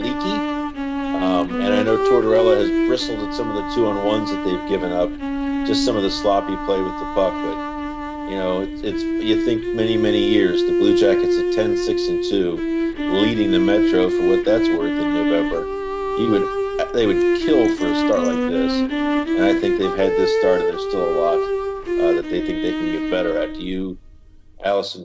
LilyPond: \new Staff \with { instrumentName = "viola" } { \time 4/4 \tempo 4 = 81 d'4 cis'4 b8 g'8 fis'8 e'8 | d'2. cis'4 | d'1 | e'4 f'2.~ |
f'4 e'8 d'8 e'4 f'8 e'8 | d'4 g'2 f'8 e'8 | d'8 b8 c'8 d'8 e'8 f'16 g'16 a'4 | g'4. f'8 dis'2 | }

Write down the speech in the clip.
leaky. Um, and I know Tortorella has bristled at some of the two on ones that they've given up, just some of the sloppy play with the puck. But you know, it's, it's you think many many years the Blue Jackets at 10, 6, and two, leading the Metro for what that's worth in November. You would they would kill for a start like this, and I think they've had this start, and there's still a lot uh, that they think they can get better at. Do you? Alison